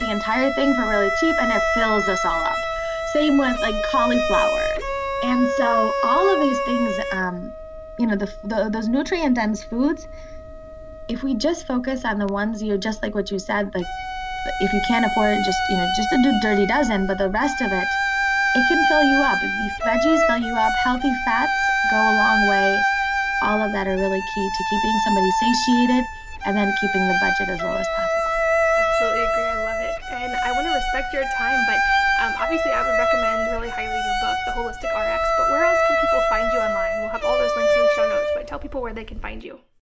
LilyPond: \new Staff \with { instrumentName = "violin" } { \time 4/4 \tempo 4 = 50 e''2. dis''4 | cis''2 dis''2~ | dis''2.~ dis''8 fis''8~ | fis''2~ fis''8 g''4.~ |
g''8 e''8 fis''8 g''2~ g''8 | a''2 g''4 e''4~ | e''4 fis''4 g''4 e''4 | fis''4 e''2 d''4 | }